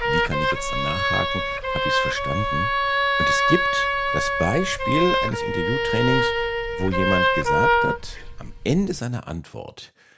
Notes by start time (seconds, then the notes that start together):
0.00 A#4
0.31 C5
0.54 C#5
1.62 C5
2.14 C#5
4.78 C5
5.32 A#4
6.91 C5
7.44 A#4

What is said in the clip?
Wie kann ich jetzt dann nachhaken? Habe ich es verstanden? Und es gibt das Beispiel eines Interviewtrainings, wo jemand gesagt hat, am Ende seiner Antwort,